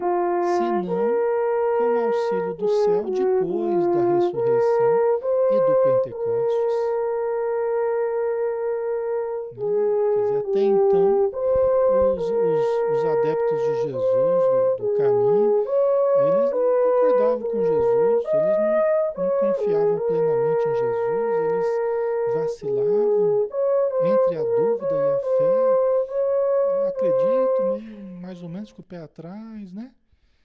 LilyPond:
\new Staff \with { instrumentName = "horn" } { \time 4/4 \tempo 4 = 69 f'4 ais'2 gis'8 fis'8 | f'4 ais'4 c''4 ais'4~ | ais'2. gis'4 | g'4 c''4 ais'2 |
c''4 gis'4 cis''4 b'4 | ais'4 dis''4 cis''8 gis'8 ais'4~ | ais'2 gis'4 cis''8 c''8 | ais'8 cis''8 c''4 cis''4 c''4 | }